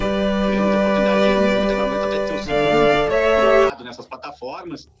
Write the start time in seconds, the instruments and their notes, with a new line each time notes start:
0.00 cello G3, viola G4, violin B4 D5
2.45 cello D3, viola A4, violin D5 F5
3.08 cello A3, violin C#5 E5
3.40 viola G4